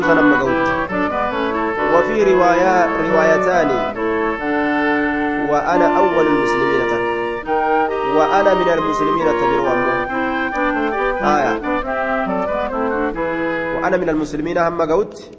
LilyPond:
<<
  \new Staff \with { instrumentName = "flute" } { \time 4/4 \tempo 4 = 137 b'4. cis''8 d''4 cis''4 | b'2 cis''4 d''4 | e''4 cis''4 fis''2~ | fis''4 a''4 ais''2~ |
ais''4 g''4 ais''2 | c'''4 ais''4 g''2~ | g''2~ g''8 fis''8 e''4 | d''4 c''4 b'2 | }
  \new Staff \with { instrumentName = "oboe" } { \time 4/4 fis'4 g'4 a'8 b'4 a'8~ | a'4 gis'4 a'2 | b'4 a'2.~ | a'4 d''2.~ |
d''4 ais'4 dis''2~ | dis''4 cis''4 d''4 c''4 | d''8 c''8 d''8 b'8 c''8 d''8 g'4 | a'8 b'8 e'8 fis'8 gis'2 | }
  \new Staff \with { instrumentName = "clarinet" } { \time 4/4 d'4 e'4 d'8 b8 cis'8 e'8 | fis'4 e'2 fis'4 | b4 e'4 d'2~ | d'4 f'2.~ |
f'4 dis'4 g'2 | gis'8 g'8 f'2 e'4 | d'4 g'8 f'8 e'8 d'8 c'4~ | c'8 b8 c'8 d'8 e'2 | }
  \new Staff \with { instrumentName = "bassoon" } { \time 4/4 b4 e4 fis8 gis8 a4 | d4 e4 a8 gis8 fis4 | gis4 a4 d2~ | d4 d'4 ais2~ |
ais4 dis2 dis'4 | gis4 ais4 b4 c'4 | b8 a8 b8 g8 a8 b8 c'4 | fis8 gis8 a4 e2 | }
>>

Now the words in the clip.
سنما قوت وفي رواية روايتان وأنا أول المسلمين تك. وأنا من المسلمين تبروا أمه آية. وأنا من المسلمين هم قوت